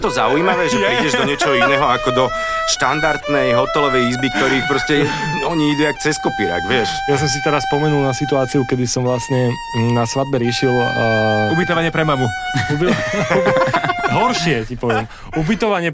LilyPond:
\new Staff \with { instrumentName = "violin" } { \time 4/4 \tempo 4 = 131 b'2. cis''4 | dis''4 e''4 fis''4 d''4 | e''4 fis''2 a''4 | ais''4 g''2.~ |
g''2.~ g''8. ais''16~ | ais''2~ ais''8. g''4~ g''16~ | g''2 fis''2 | dis''4 c''4 f''2 | }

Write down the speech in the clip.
to zaujímavé, že prídeš do niečoho iného ako do štandardnej hotelovej izby, ktorých proste oni idú jak cez kopírak, vieš. Ja som si teraz spomenul na situáciu, kedy som vlastne na svadbe riešil... Uh... Ubytovanie pre mamu. Uby... Horšie, ti poviem. Ubytovanie